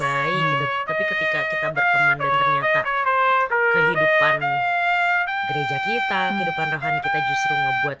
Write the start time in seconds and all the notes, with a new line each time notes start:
0.00 C#5
0.86 D#5
1.75 F5
2.19 C#5
2.61 D#5
2.84 C#5
3.05 C5
3.50 A#4
3.94 D#5
4.40 F5
5.27 G5
6.80 F5
7.03 G5